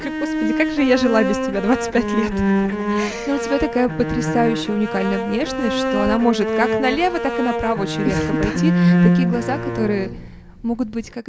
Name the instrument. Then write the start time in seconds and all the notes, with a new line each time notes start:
cello
0.00 D#4
0.77 C4
1.53 A#3
1.94 G#3
2.30 G3
2.71 G#3
3.10 A#3
3.88 D#3
4.64 A#3
5.44 C4
6.19 A3
6.97 A#3
7.75 D#3
8.54 F3
9.34 A#2